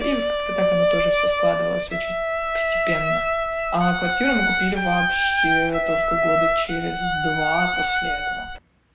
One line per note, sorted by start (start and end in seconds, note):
0.00 1.88 D5
1.90 3.79 E5
3.79 4.74 F#5
4.75 5.71 G5
5.73 6.67 E5
6.67 8.58 F#5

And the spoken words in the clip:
И вот как-то так оно тоже все складывалось очень постепенно. А квартиру мы купили вообще только года через два после этого.